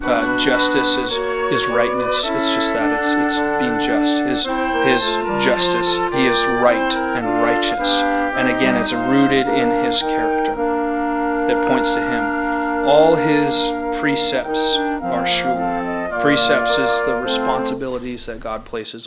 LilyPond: <<
  \new Staff \with { instrumentName = "flute" } { \time 4/4 \tempo 4 = 108 b'2 cis''4 d''4 | e''4 fis''2. | g''4 a''2 g''4~ | g''4 f''2 dis''4 |
f''2 g''4 f''4~ | f''1~ | f''2 g''4 f''4~ | f''8 dis''8 d''2 c''4 | }
  \new Staff \with { instrumentName = "oboe" } { \time 4/4 fis'2 cis''4. b'8 | a'1 | c''4. ais'8 c''8 a'8 d''4 | c''8 ais'8 a'4 g'2 |
c''4 ais'2.~ | ais'1~ | ais'1 | a'4 f'2. | }
  \new Staff \with { instrumentName = "clarinet" } { \time 4/4 d'2 fis'2 | e'4 d'2. | e'4 f'2. | e'4 f'4 d'4 dis'4~ |
dis'4 d'4 dis'4 d'4~ | d'1~ | d'2 dis'8 d'8 c'8 ais8 | c'4 ais2 c'4 | }
  \new Staff \with { instrumentName = "bassoon" } { \time 4/4 b,4 b4 ais4 b4 | cis'4 d'4 d4 d'4 | c'8 ais8 a8 g8 f4 ais4 | c'4 d'4 b4 c'8 g8 |
gis4 ais4 dis4 ais4~ | ais1~ | ais2 dis4 f4~ | f4 ais,4 ais4 a4 | }
>>